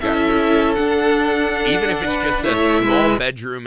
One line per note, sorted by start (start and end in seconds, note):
0.00 0.77 C#4
0.00 0.76 E4
0.00 2.05 A4
0.00 0.74 E5
0.74 2.43 D4
0.74 2.47 D4
0.74 2.43 F#5
2.05 2.43 B4
2.43 2.82 A3
2.43 3.18 E4
2.43 2.82 C#5
2.43 3.18 E5
2.82 3.19 G#3
2.82 3.19 B4